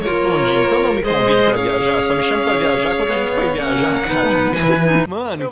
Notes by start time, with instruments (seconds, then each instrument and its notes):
0.00 cello A#3, clarinet F4, violin A#4 C#5
1.00 cello G#3, clarinet G#4, violin C5 D#5
1.54 cello C#4, violin C#5 F5
3.07 cello B3
3.58 cello A#3, clarinet C#4, violin F#5
4.04 cello B3, clarinet D#4, violin B4
4.54 cello E3, clarinet E4, violin G#5
4.83 clarinet D#4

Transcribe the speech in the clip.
respondi, então não me convide pra viajar, só me chame pra viajar quando a gente for viajar, caralho. mano,